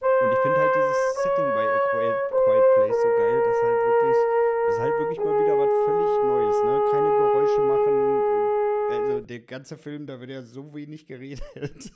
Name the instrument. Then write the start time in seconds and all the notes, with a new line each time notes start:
horn
0.01 C5
1.15 C#5
2.31 C5
2.89 A#4
5.18 G#4